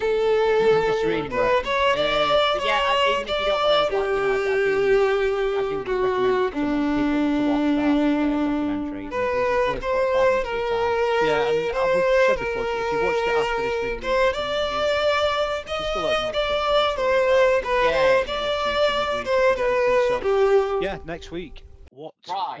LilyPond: \new Staff \with { instrumentName = "violin" } { \time 4/4 \tempo 4 = 92 a'2 b'8 cis''8 d''4 | cis''4 d''4 g'2~ | g'4 fis'4 d'2~ | d'2 b'4 c''4 |
ais'2 c''4 ais'4~ | ais'4. c''8 d''2 | dis''4 d''4 c''4 b'8 c''8 | d''4. c''8 b'4 g'4 | }